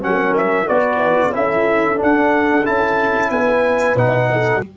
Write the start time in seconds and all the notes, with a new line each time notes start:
0.00 F#3 C#4 A#4 F#5
0.37 E5
0.66 B3 F#4 B4 D5
1.31 C#4 E4 A4 E5
1.96 D4
2.02 F#5
2.65 C#4 E4 A5
3.30 B3 B4 G#5
3.95 B2 D#4 F#5
4.32 A4